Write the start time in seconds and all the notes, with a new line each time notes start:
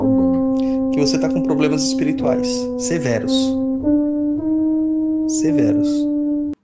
0.00 C4
2.19 B3
3.25 C4
3.83 D4
4.37 D#4
5.46 D4